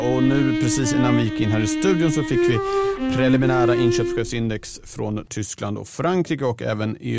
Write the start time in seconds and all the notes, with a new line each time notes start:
0.00 D#4
0.82 D4
1.25 D#4
2.32 F4
2.52 G4
2.97 C4
3.41 F4